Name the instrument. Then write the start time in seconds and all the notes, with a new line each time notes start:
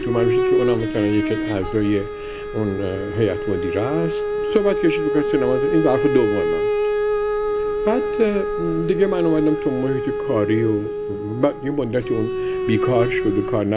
viola
0.00 F#4
0.78 D#4
1.61 G#4
12.01 F#4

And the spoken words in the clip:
تو من که اونم مثلا یک اعضای اون هیئت مدیره است. صحبت کشید بکنم سینما این برخو دوم من بعد دیگه من اومدم تو محیط کاری و بعد یه مدتی اون بیکار شد و کار